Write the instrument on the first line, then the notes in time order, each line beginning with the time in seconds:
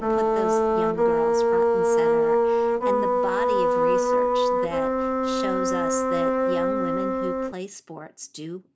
bassoon
0.00 A3
0.96 A#3
2.79 B3
4.70 C4